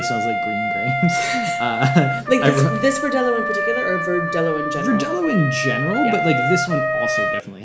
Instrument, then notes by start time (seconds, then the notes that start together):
trumpet
0.00 F5
2.25 D5
5.21 D#5
5.93 F5
6.69 D#5